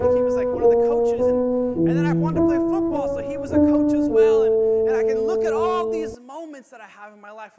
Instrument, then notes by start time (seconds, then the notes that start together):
tuba
0.00 B3
0.60 A#3
1.18 B3
1.75 E3
2.35 E4
2.90 C#4
3.51 D4
4.09 A3